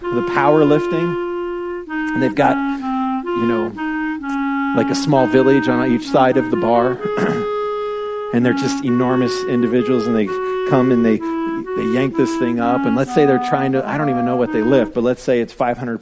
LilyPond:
\new Staff \with { instrumentName = "clarinet" } { \time 4/4 \tempo 4 = 129 f'1 | dis'4 cis'4 c'4 f'4 | dis'4 cis'2 dis'4~ | dis'4 cis'8 dis'8 f'8 fis'8 gis'4~ |
gis'2 cis'4 fis'4~ | fis'4 gis'4 fis'2 | e'4 fis'4 e'4 cis'4 | b4. ais16 gis16 ais4 dis'4 | }